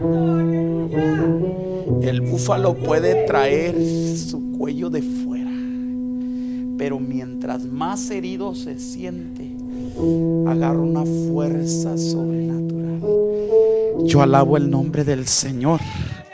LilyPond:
\new Staff \with { instrumentName = "tuba" } { \time 4/4 \tempo 4 = 129 e2 dis8 e8 fis4 | b,2 b8 a8 gis8 fis8 | e4 b2.~ | b1~ |
b1~ | b4. e2~ e8~ | e1 | gis4 a4 e2 | }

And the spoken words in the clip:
El búfalo puede traer su cuello de fuera, pero mientras más herido se siente, agarra una fuerza sobrenatural. Yo alabo el nombre del Señor